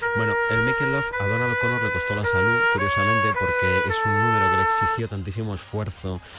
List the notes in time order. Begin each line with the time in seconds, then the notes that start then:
0.01 A#4
1.12 B4
2.23 A#4
2.78 C#5
3.34 B4
3.89 A4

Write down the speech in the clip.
bueno, el Make Love a Donald O'Connor le costó la salud, curiosamente, porque es un número que le exigió tantísimo esfuerzo,